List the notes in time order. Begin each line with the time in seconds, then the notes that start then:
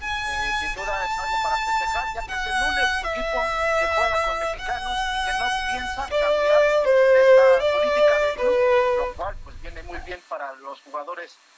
0.00 G#5
0.77 A5
2.28 F#5
3.03 E5
4.58 F#5
6.10 D5
6.85 C5
7.59 D5
8.38 B4